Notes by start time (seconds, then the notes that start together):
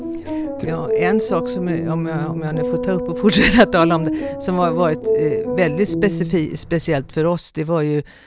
0.00 E4
0.26 D#4
0.43 C#4
0.66 B3
0.86 A3
1.28 B3
1.65 E3
2.53 B3
3.77 E4
3.96 D#4
4.19 C#4
4.60 B3
5.03 A3
5.44 B3
5.87 E3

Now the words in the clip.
Typ. Ja, en sak som, om jag, om jag nu får ta upp och fortsätta tala om det, som har varit eh, väldigt specifi, speciellt för oss, det var ju